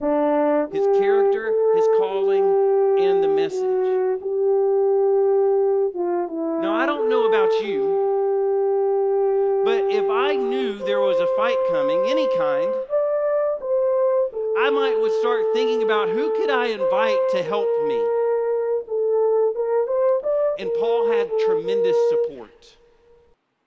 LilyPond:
\new Staff \with { instrumentName = "horn" } { \time 4/4 \tempo 4 = 86 d'4 g'4 a'4 g'4~ | g'4 fis'4 g'2~ | g'8 f'8 e'4 a'4 g'4~ | g'2.~ g'8 c''8~ |
c''2~ c''8 d''4 c''8~ | c''8 a'2.~ a'8 | c''4 ais'2 a'4 | ais'8 c''8 d''8 ais'4 a'8 ais'4 | }